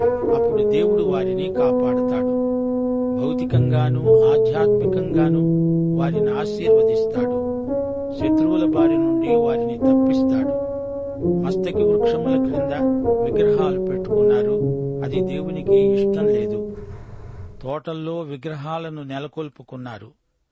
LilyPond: \new Staff \with { instrumentName = "tuba" } { \time 4/4 \tempo 4 = 115 b8 ais8 gis4 fis4 b4~ | b2~ b8. b,4 a16~ | a8. gis8 fis8 e2 gis16~ | gis8. a4 b4 cis'4 dis'16~ |
dis'8. e'4 ais4 c'4~ c'16 | cis'4. f8 fis8 gis8 ais8 c'8 | cis'8 c'8 ais8 gis8 fis4 gis4 | cis4 fis4 g4 gis4 | }